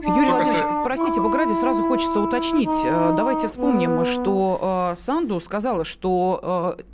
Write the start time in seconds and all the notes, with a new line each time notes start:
0.00 D4
0.91 E4
2.61 D#4
3.55 B3